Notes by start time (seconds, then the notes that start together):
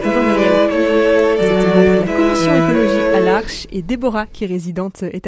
0.00 G#3 E4 B4 E5
0.37 D5
0.69 A3 A4 C#5
1.36 F#3 F#4 D5
2.04 G#3 E4 B4 E5
2.39 E3
2.73 A3 C#5
3.08 A4